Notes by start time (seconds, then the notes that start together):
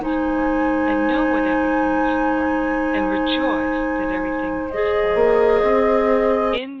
0.00 G#3 D#4 C5 G#5
4.70 G#4 D#5
5.14 A#3
5.62 C4